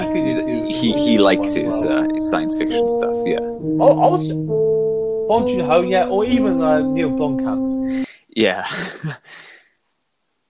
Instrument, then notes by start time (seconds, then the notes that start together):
tuba
0.00 D#4
0.90 D4
1.80 D#4
2.70 A#3
3.59 D#3
4.47 A3
5.37 B3
6.29 C4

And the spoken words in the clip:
He, could do, he, could he, likes his well. uh, his science fiction stuff. Yeah, Oh, I was Bong Joon Ho, yeah, or even uh, Neil Blomkamp. yeah,